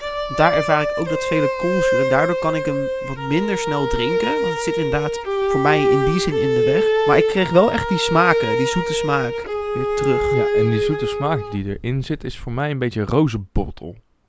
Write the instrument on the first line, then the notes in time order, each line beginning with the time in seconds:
violin
0.00 D5
1.05 C5
3.15 A#4
5.24 G4
6.31 A4
7.34 A#4
9.46 G#4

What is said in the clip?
Want daar ervaar ik ook dat vele koolzuur. En daardoor kan ik hem wat minder snel drinken. Want het zit inderdaad voor mij in die zin in de weg. Maar ik kreeg wel echt die smaken, die zoete smaak, weer terug. Ja, en die zoete smaak die erin zit is voor mij een beetje rozenbottel.